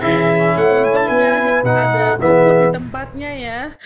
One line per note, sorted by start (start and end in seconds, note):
0.00 0.56 E3
0.00 1.64 E4
0.00 0.55 G#4
0.00 0.57 E5
0.56 1.09 A3
0.56 1.05 C#5
0.56 0.84 F#5
0.84 0.95 G#5
0.95 1.08 A5
1.05 1.63 B3
1.05 1.87 B4
1.05 1.63 G#5
1.63 2.17 B2
1.63 2.19 D#4
1.63 2.19 F#5
1.93 2.20 A4
2.20 2.75 E3
2.20 2.75 B3
2.20 2.76 G#4
2.20 2.75 E5